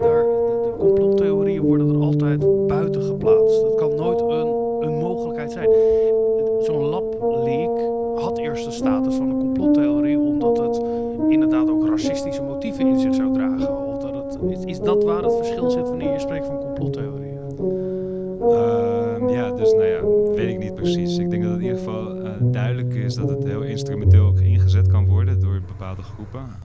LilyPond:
\new Staff \with { instrumentName = "tuba" } { \time 4/4 \tempo 4 = 75 ais4 g4 d4 g4 | a4 ais2 a4~ | a4 ais2 c'4 | d'4 ais4 dis'4 cis'4 |
c'4 cis'4 fis8 gis8 ais8 b8 | cis'4 cis4 fis4 ais4 | b8 a8 gis8 fis8 f4 fis4 | b,4 cis4 fis,2 | }